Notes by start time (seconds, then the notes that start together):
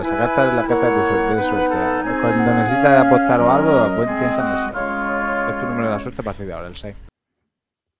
0.00 E4 B4 G#5
0.67 A#3 C#5 F#5
1.34 B3 D#4 B4
1.69 A4
2.01 C4 G#4 G#5
2.36 F#5
2.68 C#4 F5
3.38 F#3 A#4 D#5
4.04 G#3 C4 G#4
4.37 F#4
4.72 C#3 G#3 F4 C#5